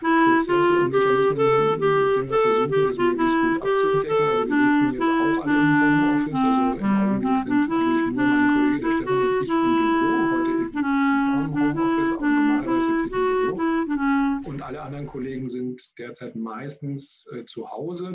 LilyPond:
\new Staff \with { instrumentName = "clarinet" } { \time 4/4 \tempo 4 = 133 e'4 f'4 g'4 a'4 | g'4 a'4 g'8 f'8 e'4 | g'4 a'4 d'4 e'4 | d'2 c'4 g4 |
c'8 d'8 e'4 d'4. e'8 | fis'4 e'2~ e'8. d'16 | cis'4. d'8 e'4 d'4 | e'4 fis'4 e'8. d'16 cis'4 | }